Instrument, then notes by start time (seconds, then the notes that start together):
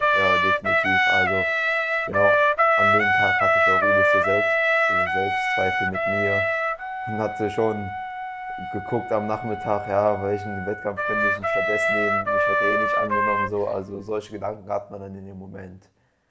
trumpet
0.00 D5
0.64 E5
0.84 F#5
1.26 E5
2.13 D5
2.57 E5
2.99 F#5
3.40 E5
3.81 D5
4.23 E5
5.06 F#5
5.93 E5
6.77 F#5
10.96 D5
11.43 E5
12.25 D5
13.09 C5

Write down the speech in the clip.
Ja, definitiv. Also genau an dem Tag hatte ich auch übelste Selbst, Selbstzweifel mit mir und hatte schon geguckt am Nachmittag, ja, welchen Wettkampf könnte ich denn stattdessen nehmen? Ich werde eh nicht angenommen, so. Also solche Gedanken hat man dann in dem Moment.